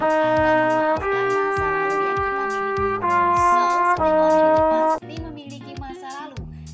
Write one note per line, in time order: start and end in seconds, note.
0.00 1.00 D#4
1.00 3.00 G4
3.01 3.98 F4
3.98 4.98 D#4